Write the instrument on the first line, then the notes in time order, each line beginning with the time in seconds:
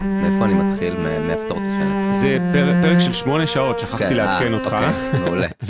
cello
0.00 G3
0.76 A3
1.54 G3
2.33 F3
3.10 A#3
3.88 C4